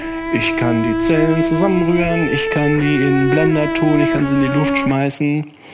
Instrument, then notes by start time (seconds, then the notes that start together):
cello
0.00 E4
2.08 A4
2.80 F#4
3.49 E4
4.20 C#4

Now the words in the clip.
Ich kann die Zellen zusammenrühren, ich kann die in Blender tun, ich kann sie in die Luft schmeißen